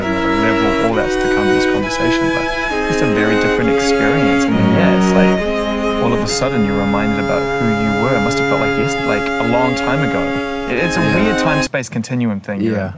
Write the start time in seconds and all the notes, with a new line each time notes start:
0.00 C#4 E4 A#4 E5
0.91 D#4 F#4 B4 F#5
1.82 E4 G#5
2.69 C4 D#4 G#4
3.15 F#5
3.61 C#4 F5
4.48 F#3 A#4 D#5
5.38 G#3 C4 G#4
6.28 C#3 C#4 F5
8.97 C#4
10.76 C4 D#4 G#5
11.23 F#5
11.46 G#5